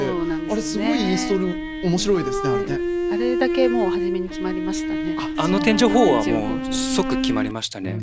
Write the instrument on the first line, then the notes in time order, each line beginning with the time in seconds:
viola
0.00 D#4
2.12 G4
2.66 F4
4.30 D#4
5.36 D4
6.42 C4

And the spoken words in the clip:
あれすごいインストール面白いですねあれね。あれだけもう初めに決まりましたね。あの展示法はもう即決まりましたね。